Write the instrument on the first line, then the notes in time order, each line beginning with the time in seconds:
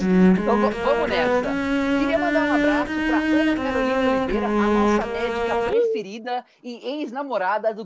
cello
0.00 F#3
0.36 G#3
0.71 A#3
1.09 B3
1.44 C#4
2.14 D4
2.86 D#4
3.56 C4
4.31 G#3
5.01 A#3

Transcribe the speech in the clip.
Então vamos nessa. Queria mandar um abraço para Ana Carolina Oliveira, a nossa médica preferida e ex-namorada do